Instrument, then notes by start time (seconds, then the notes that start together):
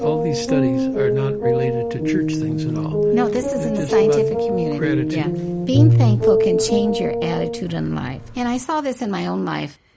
tuba
0.00 A#3
0.47 C4
0.93 G#3
1.41 A#3
1.98 D#3
2.91 G#3
3.41 C#4
3.88 A3
4.31 A#3
4.78 D#3
5.23 F3
5.73 A#2
6.20 A3
6.68 A#3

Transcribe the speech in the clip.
All these studies are not related to church things at all. No, this is They're in the scientific community. gratitude. Yeah. Being thankful can change your attitude in life. And I saw this in my own life.